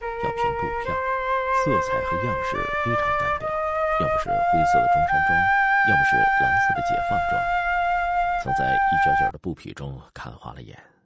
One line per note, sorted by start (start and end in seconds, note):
0.01 0.85 A#4
0.85 2.54 C5
2.54 3.38 D5
3.39 4.24 D#5
4.26 5.07 F5
5.07 6.75 G5
6.75 8.44 F5
8.46 9.30 G5